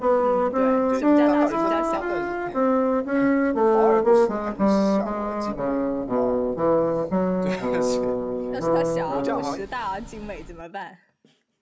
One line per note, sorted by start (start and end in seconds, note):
0.00 0.50 B3
0.52 1.01 C4
1.01 1.50 D4
1.50 2.00 E4
2.00 2.50 F4
2.53 3.04 C4
3.05 3.54 C#4
3.54 4.03 A3
4.03 4.28 A#3
4.28 4.53 G#3
4.58 5.04 G3
5.04 5.54 G#3
5.56 6.06 C#3
6.06 6.55 B2
6.55 7.06 E3
7.10 7.58 F#3
7.58 8.59 B2
8.59 9.06 E3
9.06 9.57 C#3